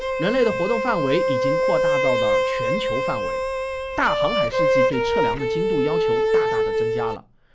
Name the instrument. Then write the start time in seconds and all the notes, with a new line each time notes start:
violin
0.00 C5
4.05 D5
4.51 C5
4.91 A#4
5.39 A4